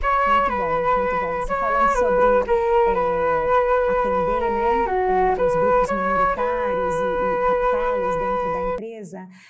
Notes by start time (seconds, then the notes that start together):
0.02 C#5
0.49 B4
1.48 C#5
1.94 B4
2.46 A#4
2.94 B4
4.40 A#4
4.86 F#4
5.37 B4
5.87 C#5
6.36 B4